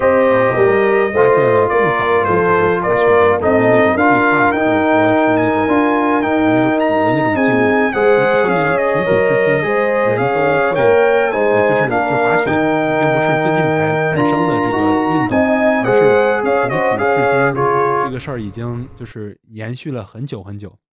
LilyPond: <<
  \new Staff \with { instrumentName = "trumpet" } { \time 4/4 \tempo 4 = 106 dis''2. d''4 | c''4 d''4 dis''4 f''4 | g''4. gis''4. g''4 | ais''4 gis''4 fis''4 f''8 dis''8~ |
dis''2 f''4 g''4 | gis''4 f''4 g''2~ | g''4 ais''2 gis''4 | fis''4 f''8 dis''8 f''4 cis''4 | }
  \new Staff \with { instrumentName = "horn" } { \time 4/4 c''4 ais'4 c''4 ais'4 | a'4 ais'4 a'4 ais'4~ | ais'1~ | ais'4 gis'4 c''4 cis''4~ |
cis''4 c''4 cis''2 | c''4 ais'2.~ | ais'2. dis''4 | c''4 cis''8 c''8 cis''4 gis'4 | }
  \new Staff \with { instrumentName = "trombone" } { \time 4/4 g'2 f'2~ | f'2 dis'4 f'4 | dis'2 f'4 dis'4~ | dis'2 gis'2 |
ais'4 gis'2 ais'4 | dis'4 d'4 dis'2~ | dis'4 f'4 fis'4 dis'4 | gis'4. fis'8 gis'4 f'4 | }
  \new Staff \with { instrumentName = "tuba" } { \time 4/4 c'4 g4 a4 ais4 | f4 ais4 c'4 d'4 | dis'2 d'4 dis'4~ | dis'4 c'4 gis4 cis'4 |
fis4 gis4 cis'4 ais4 | gis4 ais4 dis2~ | dis4 d'4 dis'4 c'4 | gis4 cis'2 cis4 | }
>>